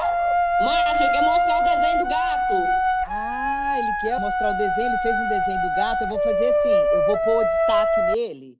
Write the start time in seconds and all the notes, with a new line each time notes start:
0.00 F5
2.03 F#5
3.07 G#5
4.09 F#5
6.12 D5
7.13 E5